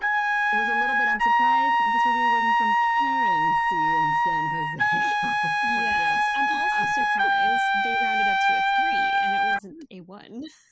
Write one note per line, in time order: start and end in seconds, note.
0.00 1.18 G#5
1.18 4.78 A#5
4.78 7.18 G#5
7.18 9.58 G5